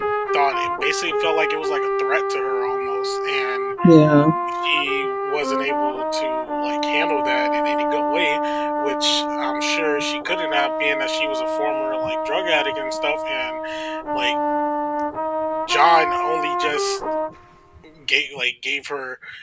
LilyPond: \new Staff \with { instrumentName = "trombone" } { \time 4/4 \tempo 4 = 111 gis'8 g'8 f'8 g'8 gis'4 g'4~ | g'2. f'4~ | f'4 g'4 c'8 d'8 dis'4 | d'1~ |
d'2. dis'4~ | dis'1~ | dis'2 d'2 | dis'4 f'2 g'8 dis'8 | }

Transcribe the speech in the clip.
thought it basically felt like it was like a threat to her almost and yeah. she wasn't able to like handle that in any good way which i'm sure she couldn't have being that she was a former like drug addict and stuff and like john only just gave like gave her